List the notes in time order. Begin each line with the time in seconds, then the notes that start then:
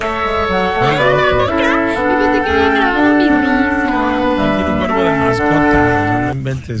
0.00 A3 A4 C#5 E5
0.24 G#3
0.48 F#3 F#5
0.74 A3
0.96 B3 F#4 B4 D5
1.46 C#4 E4 A4 E5
1.94 B3 D4 F#5
2.43 A3 C#4 G5
2.92 D4 F#5
3.42 C#4
3.89 B3 B4
4.36 G3 E5
4.87 A3 C#4 A4
5.35 D3 D4 F#5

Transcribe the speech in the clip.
Otra. Foca. Yo pensé que habían grabado mi risa o algo así. ¿Quién tiene un cuervo de mascota? O sea, no inventes.